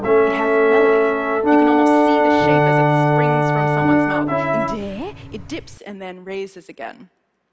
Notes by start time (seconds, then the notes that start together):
0.00 A3 C#4 A4 E5
1.43 D4 F#5
2.40 D3
3.81 D4
4.27 C#4 E4 E5